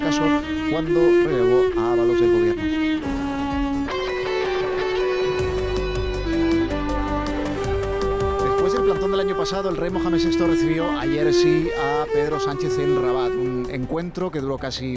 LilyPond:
\new Staff \with { instrumentName = "viola" } { \time 4/4 \tempo 4 = 139 d'4 dis'4 f'4 fis'4 | f'2 dis'4 cis'4~ | cis'4 fis'2.~ | fis'2~ fis'8 e'4 d'8~ |
d'4. g'2~ g'8~ | g'2. e'4~ | e'4 d'8 e'8 f'4 ais'4 | a'8 g'8 fis'2. | }